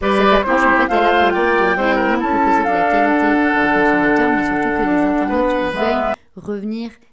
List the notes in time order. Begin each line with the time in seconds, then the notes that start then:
0.01 G3 G4 B4 D5
0.42 C4 E4 G4 C5
0.87 A3 F4 C5 F5
1.30 A#3 D5 G5
1.75 C4 E4 C5
1.95 A#4
2.19 C#4 A4 A5
2.64 D4 F5
3.07 F#5
3.54 D3
4.84 D4
5.28 B3 B4
5.72 G#3 B3 E5